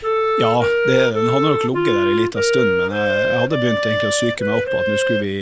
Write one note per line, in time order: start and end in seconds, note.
0.02 0.58 A4
0.58 1.13 A#4
1.13 1.71 A4
1.72 2.30 F4
2.33 2.90 A#4
2.90 3.49 C5
3.50 4.37 D5
4.38 4.66 B4
4.66 5.24 C5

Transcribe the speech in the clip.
Ja, det. Den hadde nok ligget der en liten stund, men jeg, jeg hadde begynt egentlig å psyke meg opp at nå skulle vi